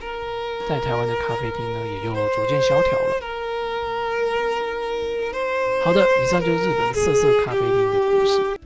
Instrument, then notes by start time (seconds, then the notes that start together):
violin
0.00 A#4
2.14 C5
3.20 A#4
5.32 C5
6.39 A#4
6.94 G#4
7.50 G4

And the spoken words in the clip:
在台湾的咖啡厅呢，也就逐渐萧条了。好的，以上就是日本色色咖啡厅的故事。